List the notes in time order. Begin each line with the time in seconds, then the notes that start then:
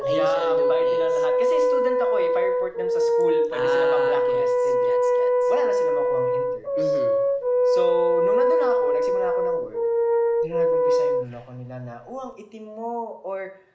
0.00 C#5
0.39 B4
2.74 A#4
3.50 B4
6.63 C#5
7.41 B4
9.73 A#4
10.50 B4